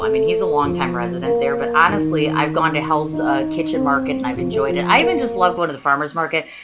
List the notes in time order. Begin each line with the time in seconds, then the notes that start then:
0.00 A3
0.63 F3
1.23 A#3
1.88 D#3
3.12 D#4
3.73 C4
4.36 F3
4.52 A3
4.67 F3
4.99 A#3